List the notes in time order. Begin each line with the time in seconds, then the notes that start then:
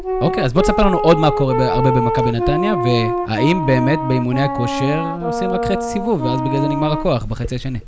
0.00 F#4
0.54 G#4
1.45 A4
2.33 F4
3.31 D#4
4.27 C#4
5.17 A#3
6.15 D#4